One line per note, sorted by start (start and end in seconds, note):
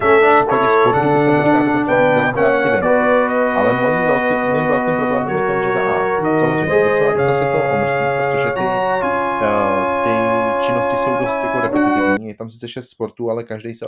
0.00 0.92 A3
0.00 0.21 C#4
0.00 1.88 A4
0.00 0.46 E5
0.21 0.45 D4
0.48 0.92 E4
0.48 0.93 C#5
0.92 1.41 D3
0.92 2.32 D4
0.92 1.87 F#5
1.42 1.87 D4
1.87 2.34 B3
1.87 2.35 B4
1.87 2.33 G5
2.34 2.81 A#3
2.34 2.81 C#4
2.34 2.84 C#5
2.34 2.81 F#5
2.81 5.27 B3
2.81 6.68 F#4
2.81 5.27 B4
2.81 3.28 D5
3.28 5.27 D#5
5.27 6.18 F#3
5.27 6.66 A#4
5.27 6.21 C#5
6.18 6.65 D#3
6.18 7.17 D#5
6.66 7.15 G#3
6.66 8.55 G#4
6.66 7.13 C5
7.15 8.55 C#3
7.15 11.95 C#5
7.15 8.56 F5
8.55 9.02 F#3
8.55 9.00 F#4
8.55 9.02 A#5
9.00 11.70 C#4
9.00 11.23 F4
9.00 11.71 G#5
11.25 11.72 E4
11.70 12.17 D4
11.70 12.17 F#4
11.70 12.17 F#5
11.96 12.17 B4